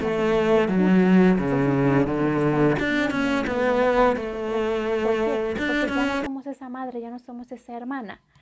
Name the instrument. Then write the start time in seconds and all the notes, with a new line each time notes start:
cello
0.00 A3
0.68 F#3
1.38 C#3
2.06 D3
2.79 D4
3.10 C#4
3.46 B3
4.16 A3
5.58 D4
5.88 C#4